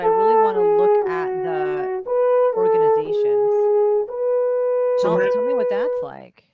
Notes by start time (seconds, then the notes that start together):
0.02 A4
0.52 G#4
1.02 F#4
2.06 B4
2.53 A4
3.05 G#4
4.08 B4